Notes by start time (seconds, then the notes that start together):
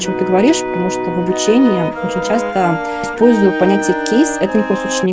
0.00 B2 D#4 F#4 B4
1.28 B3 D#5
1.91 A#3 B4 F5
2.25 G#3
2.54 A#3 D4 A#4
3.16 D#4 G5
3.80 D4
4.44 C4 C5 G#5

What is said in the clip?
чем ты говоришь, потому что в обучении очень часто использую понятие кейс. Это ни в коем случае не